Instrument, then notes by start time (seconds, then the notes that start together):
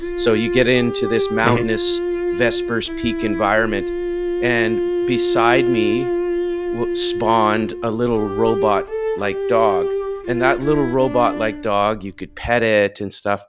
viola
0.00 F4
0.73 G4
1.43 F4
2.87 E4
3.54 F4
8.15 G4
8.87 A4
9.19 G4
10.24 F4
10.62 E4
10.97 D4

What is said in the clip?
So you get into this mm-hmm. mountainous mm-hmm. Vespers Peak environment, and beside me spawned a little robot like dog. And that little robot like dog, you could pet it and stuff.